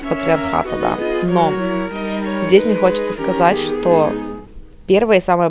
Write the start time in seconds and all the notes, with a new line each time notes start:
0.00 A#3 C#4 C#5 E5
0.34 A#4
0.63 B3 D#4 F#4 D#5
0.96 F4 G#4
1.26 F#3 F#4 A#4 C#5
1.59 E4
1.89 G3 D#4 D#5
2.24 C#5
2.52 G#3 B4
2.88 G#4
3.15 D#3 C#4 G4 A#4
3.47 B3 G#4
3.80 G#2 D#4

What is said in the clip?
патриархата, да. Но здесь мне хочется сказать, что первое и самое